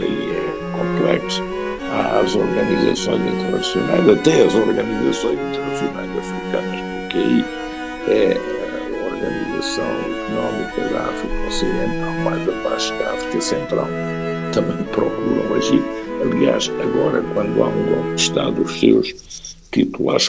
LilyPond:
<<
  \new Staff \with { instrumentName = "violin" } { \time 4/4 \tempo 4 = 101 cis''2. fis''4 | gis''4 fis''2.~ | fis''4 f''4 fis''2~ | fis''2. gis''4~ |
gis''4 fis''2 gis''4~ | gis''4 fis''4. e''4.~ | e''4 cis''2 b'4 | a'4 gis'2. | }
  \new Staff \with { instrumentName = "violin" } { \time 4/4 gis'4~ gis'16 f'8. ais'8 b'8 cis''8 ais'8 | b'4 ais'4 cis''4 b'4 | ais'4 gis'4 ais'2 | b'1 |
cis''2 b'2~ | b'8 cis''16 dis''16 cis''4 b'4 gis'4~ | gis'4 e'2. | fis'4 e'2. | }
  \new Staff \with { instrumentName = "viola" } { \time 4/4 f'8 fis'8 gis'4 fis'4 cis'8 fis'8~ | fis'8 f'8 fis'4. e'8 d'4 | cis'1 | dis'4. e'8 fis'8 dis'8 e'4~ |
e'2 dis'4 e'4~ | e'2 dis'4 b4~ | b4 a2 b4~ | b1 | }
  \new Staff \with { instrumentName = "cello" } { \time 4/4 cis8 dis8 f4 fis8 gis8 ais8 fis8 | cis'4 fis4 ais4 b4 | cis'4 cis4 fis2 | b8 ais8 b8 cis'8 dis'8 b8 e'8 dis'8 |
cis'8 b8 a4 b8 a8 gis8 fis8 | e4 a4 b4 e4~ | e4 a,4 a4 gis4 | dis4 e2. | }
>>